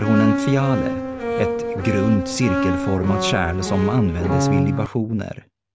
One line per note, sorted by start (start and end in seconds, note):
0.00 0.59 C#4
0.59 1.19 C4
1.19 1.80 A#3
1.80 2.40 C4
2.40 3.01 C#4
3.05 3.65 F#3
3.65 4.26 G#3
4.27 4.86 C#3